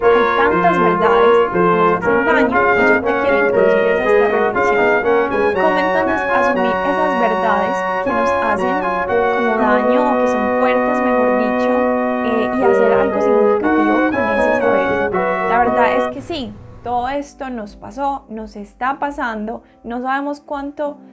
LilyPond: <<
  \new Staff \with { instrumentName = "trumpet" } { \time 4/4 \tempo 4 = 119 cis''4 c''4 cis''4 c''4 | ais'4 f''4 fis''8 f''8 dis''4~ | dis''4 f''4 fis''8 gis''8 ais''4 | gis''4 ais''2. |
gis''4 ais''8 gis''8 fis''4 dis''4~ | dis''1~ | dis''2. fis''4 | gis''4 fis''4 e''4 dis''4 | }
  \new Staff \with { instrumentName = "horn" } { \time 4/4 ais'4. a'8 ais'4 a'4 | ais'4 gis'4 cis''2 | b'8 ais'8 gis'4 ais'8 b'8 cis''4~ | cis''1~ |
cis''2. b'4~ | b'1~ | b'4 cis''4 b'4 ais'8 c''8 | cis''2 b'8 ais'8 b'4 | }
  \new Staff \with { instrumentName = "trombone" } { \time 4/4 f'1 | cis'8 dis'8 f'8 dis'8 cis'4 ais'4 | gis'8 fis'8 f'8 dis'8 cis'4 fis'4~ | fis'8 f'8 fis'2. |
f'4 fis'8 f'8 fis'2~ | fis'1~ | fis'4 ais'4 gis'4 fis'4 | e'8 dis'8 cis'4 fis'2 | }
  \new Staff \with { instrumentName = "tuba" } { \time 4/4 ais4 f4 ais4 f4 | ais8 c'8 cis'8 c'8 ais8 gis8 fis4 | gis4 cis'8 b8 ais8 gis8 fis4 | cis'4 fis2. |
cis'4 fis4 ais4 b4~ | b1~ | b4 g4 gis4 dis'4 | cis'8 b8 ais8 gis8 fis4 b4 | }
>>